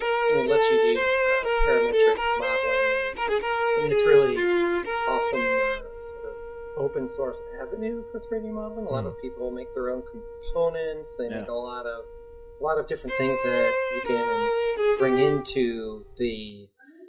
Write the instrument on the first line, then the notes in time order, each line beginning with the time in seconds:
violin
0.00 A#4
0.46 A4
0.94 C5
1.43 A#4
1.91 A4
2.16 A#4
2.40 C5
3.16 A#4
3.28 G#4
3.41 A#4
3.88 G#4
4.35 F4
4.85 A#4
5.33 C5
5.81 A#4
13.08 C5
14.04 A#4
14.76 G#4
14.99 G4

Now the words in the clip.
and it lets you do uh, parametric modeling, and and it's really awesome uh, sort of open source avenue for 3D modeling. A lot Mhm. of people make their own components. They Yeah. make a lot of a lot of different things that you can bring into the